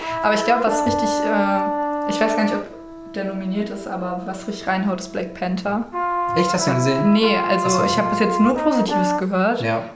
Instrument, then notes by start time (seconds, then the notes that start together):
trombone
0.00 E4
0.68 D4
2.63 E4
5.92 F4
6.57 E4
7.22 F4
8.54 D#4
8.89 D4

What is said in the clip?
Aber ich glaube, was richtig, äh, ich weiß gar nicht, ob der nominiert ist, aber was richtig reinhaut, ist Black Panther. Echt, hast du ihn gesehen? Nee, also so. ich habe bis jetzt nur Positives gehört Ja.